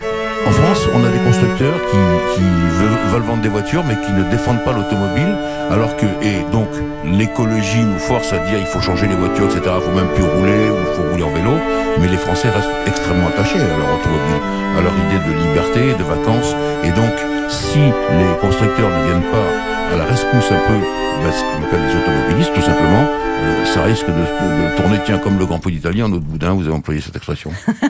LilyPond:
<<
  \new Staff \with { instrumentName = "violin" } { \time 4/4 \tempo 4 = 75 e''4 fis''4 d''4 e''4 | fis''1~ | fis''4 e''2. | d''2 e''4 fis''4~ |
fis''2 e''2 | fis''2 d''4 e''4 | fis''4 g''4 ais''8 a''8 g''4 | fis''4 g''4 fis''2 | }
  \new Staff \with { instrumentName = "violin" } { \time 4/4 cis''2 b'4 a'4~ | a'1~ | a'2.~ a'8 g'8 | fis'2 a'2~ |
a'4 b'2 a'4~ | a'2 g'2 | a'4 g'2 a'4~ | a'1 | }
  \new Staff \with { instrumentName = "viola" } { \time 4/4 a'2 fis'4 e'4 | d'1~ | d'2. cis'4 | a2 cis'4 d'4~ |
d'2. cis'4 | d'2. c'4~ | c'4 d'4 dis'4 e'4 | d'4 e'4 d'2 | }
  \new Staff \with { instrumentName = "cello" } { \time 4/4 a8 gis8 fis4 b4 cis'4 | d'2 d2~ | d4 a2 a,4 | d2 a4 d'4 |
cis'4 b8 a8 g4 a4 | d4 d'4 b4 c'4 | a4 b4 c'4 cis'4 | d'4 cis'4 d'2 | }
>>